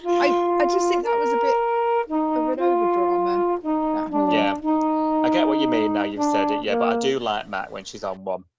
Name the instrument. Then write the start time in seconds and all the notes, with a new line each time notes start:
saxophone
0.00 F4
1.02 A#4
2.06 D#4
2.55 F4
3.61 D#4
4.09 D4
4.59 D#4
6.13 D4
6.64 A#3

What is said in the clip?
I I just think that was a bit of an over drama. That whole yeah. I get what you mean now. You've said it, yeah. But I do like Mac when she's on one.